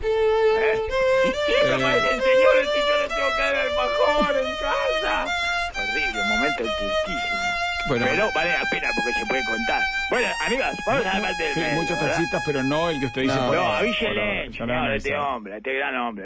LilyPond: \new Staff \with { instrumentName = "violin" } { \time 4/4 \tempo 4 = 136 a'2 c''4 d''4 | e''4 c''4 d''4 e''4 | d''2 dis''2 | f''4 g''4 f''4 dis''4 |
f''2 g''2 | gis''4 g''2 ais''4 | gis''1~ | gis''2 dis''2 | }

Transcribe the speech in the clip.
¿Eh? Siempre Eh. aparecen señores y yo le tengo que dar el alfajor en casa. Horrible, un momento tristísimo. Bueno, pero vale la pena porque se puede contar. Bueno, amigas, vamos a Mu- hablar del sí, medio, muchos taxistas, pero no el que usted dice No. por No, avísele, señor, han este hombre, este gran hombre.